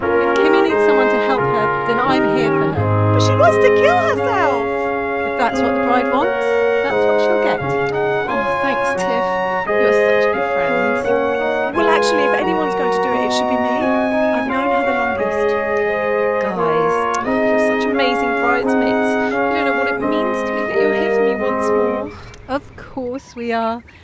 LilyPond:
<<
  \new Staff \with { instrumentName = "trumpet" } { \time 4/4 \tempo 4 = 87 ais'4 c''4 ais'2 | gis'4 dis''4 f''2~ | f''4 fis''2 f''8 fis''8 | gis''4 ais''4 dis''4 f''4 |
fis''4 gis''4 ais''2 | gis''4 f''4 dis''2 | cis''4 dis''4 f''4 fis''4 | f''4 dis''2. | }
  \new Staff \with { instrumentName = "horn" } { \time 4/4 f'8 g'8 gis'2 g'4 | dis'4 gis'2. | cis''2 c''4 gis'4 | cis''2 c''4 cis''4~ |
cis''4 b'4 ais'4 dis''4~ | dis''4 cis''2 c''4 | ais'4 gis'2.~ | gis'2 ais'4 gis'4 | }
  \new Staff \with { instrumentName = "trombone" } { \time 4/4 cis'4 dis'4 f'4 dis'8 cis'8 | c'2 cis'2 | gis'4 ais'4 dis'4 cis'8 dis'8 | f'4 fis'4 gis'2 |
cis'8 dis'8 f'4 fis'2~ | fis'8 dis'8 f'8 fis'8 gis'2 | f'4 dis'4 cis'4 dis'4 | cis'4 c'4 ais4 c'4 | }
  \new Staff \with { instrumentName = "tuba" } { \time 4/4 ais4 gis4 cis4 dis4 | gis,4 gis4 cis'2 | c'4 ais4 gis4 cis4 | cis'4 fis4 gis4 cis'8 b8 |
ais4 gis4 fis4 b4 | c'4 cis'4 gis2 | ais4 c'4 cis'4 c'4 | cis'4 gis4 g4 gis4 | }
>>